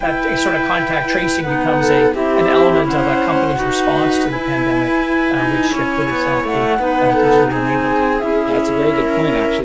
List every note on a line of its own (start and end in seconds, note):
0.00 1.43 E4
0.00 1.44 E4
0.00 1.78 B4
0.00 1.42 G5
1.42 2.14 B3
1.42 2.14 D#4
1.42 2.13 F#5
1.79 2.13 A4
2.13 2.84 C4
2.13 3.55 E4
2.13 2.85 G4
2.13 2.86 E5
2.84 3.56 C#4
2.84 3.56 C5
2.84 4.29 F#5
3.55 4.29 D#4
3.55 4.26 F#4
3.55 5.70 B4
4.29 6.78 E4
4.29 5.36 E4
4.29 6.44 G#5
5.36 5.71 D#4
5.70 6.09 C#4
5.70 6.77 C#5
6.10 6.43 B3
6.43 6.78 A3
6.43 7.50 F#5
6.78 7.50 B3
6.78 8.20 D#4
6.78 7.12 B4
7.12 7.48 A4
7.50 8.22 C4
7.50 8.93 G#4
7.50 8.20 G#5
8.20 9.64 C#4
8.20 9.63 E4
8.20 9.62 E5
8.93 9.64 A#4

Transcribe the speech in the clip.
that sort of contact tracing becomes a an element of a company's response to the pandemic, uh, which uh, could itself be uh, digitally enabled. That's a very good point, actually.